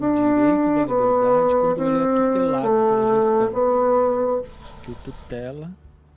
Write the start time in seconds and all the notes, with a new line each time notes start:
0.00 D4
0.87 B3
1.76 C4
2.61 A3
3.53 B3